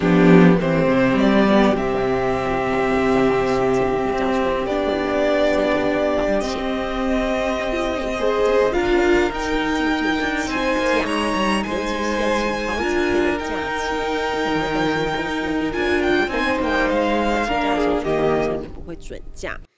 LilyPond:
<<
  \new Staff \with { instrumentName = "violin" } { \time 4/4 \tempo 4 = 103 g'4 c''4 d''4 e''4~ | e''1 | d''2. dis''4~ | dis''2. f''4 |
g''2 gis''4 ais''4 | gis''2. g''4~ | g''2. gis''8 g''8 | gis''8 g''8 f''2 dis''4 | }
  \new Staff \with { instrumentName = "violin" } { \time 4/4 d'4 g'2.~ | g'1~ | g'1~ | g'2 c''4 ais'4~ |
ais'2 c''4 cis''4 | c''2 ais'2~ | ais'1 | c''2 ais'8 gis'8 g'4 | }
  \new Staff \with { instrumentName = "viola" } { \time 4/4 b4 c'4. b8 c'4~ | c'1 | d'2. c'4~ | c'2 gis'4 f'4 |
dis'1~ | dis'2 f'4 dis'4~ | dis'2. f'4 | dis'2 d'4 ais4 | }
  \new Staff \with { instrumentName = "cello" } { \time 4/4 f4 e8 c8 g4 c4~ | c2. c'4 | b2~ b8. g16 c'4~ | c'2. d'4 |
dis'4. d'8 c'8 ais8 gis8 g8 | gis2 d'4 dis'4~ | dis'4 dis4 dis'4 d'4 | c'8 ais8 gis4 ais4 dis4 | }
>>